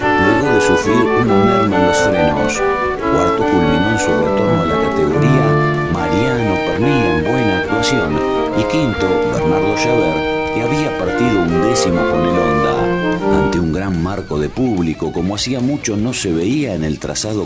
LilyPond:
<<
  \new Staff \with { instrumentName = "oboe" } { \time 4/4 \tempo 4 = 141 a'4 b'4 cis''8 d''8 e''4 | fis''4 g''8 fis''8 d''4 e''4 | fis''2 e''2 | d''2 f''4 g''4 |
gis''4 g''4 f''4 dis''4 | f''2 g''2~ | g''2 f''4 dis''4 | f''8 dis''8 d''4 c''4 ais'4 | }
  \new Staff \with { instrumentName = "horn" } { \time 4/4 fis'4 gis'4 a'4 b'8 cis''8 | d''4. c''8 b'4 a'4~ | a'4 b'2 a'8 g'8 | f'2 ais'2~ |
ais'2~ ais'8 gis'8 g'4 | c''4 ais'2.~ | ais'2. c''4~ | c''4. ais'4 a'8 g'4 | }
  \new Staff \with { instrumentName = "saxophone" } { \time 4/4 d'2 e'8 fis'8 g'4 | a'4 d'4 g'8 fis'8 e'4 | d'2. cis'4 | a2 d'4 dis'4 |
f'4 dis'4 d'4 dis'4~ | dis'4 d'4 dis'2~ | dis'2 f'4 g'4 | f'2~ f'8 dis'8 d'4 | }
  \new Staff \with { instrumentName = "double bass" } { \time 4/4 d'8 cis'8 b4 a4 g4 | d'8 c'8 b8 a8 b4 cis'4 | d'8 cis'8 b8 a8 g8 e8 a4 | d2 ais4 dis'4 |
d'4 dis'4 ais4 c'8 ais8 | gis4 ais4 dis2~ | dis4 dis'4 d'4 c'8 ais8 | a4 ais4 f4 g4 | }
>>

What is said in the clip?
luego de sufrir una merma en los frenos. Cuarto culminó en su retorno a la categoría Mariano Pernía en buena actuación y quinto Bernardo Javert que había partido un décimo con el Honda. Ante un gran marco de público, como hacía mucho no se veía en el trazado